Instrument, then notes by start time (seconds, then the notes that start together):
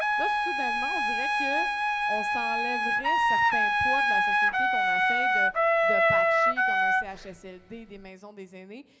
trumpet
0.00 G#5
3.03 A#5
3.51 G#5
4.52 F#5
5.54 E5
6.55 F#5